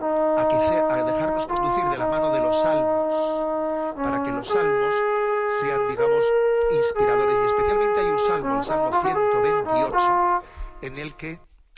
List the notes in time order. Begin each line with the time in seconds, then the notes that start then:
0.00 D#4
1.48 F4
1.97 D#4
3.95 C#4
4.49 G#4
5.96 A#4
6.95 G#4
8.42 C#4
8.68 D#4
8.91 F4
9.03 F#4
9.14 G#4
9.64 D#4
9.93 F4